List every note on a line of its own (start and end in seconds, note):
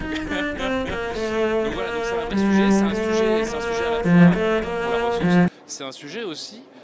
0.00 0.26 D#4
0.27 0.56 D4
0.58 0.87 C4
0.89 1.14 A#3
1.14 1.72 A3
1.73 2.30 A#3
2.32 2.90 G3
2.90 3.47 A3
3.47 4.04 A#3
4.04 4.33 F3
4.34 4.63 A3
4.63 5.20 A#3
5.22 5.48 F3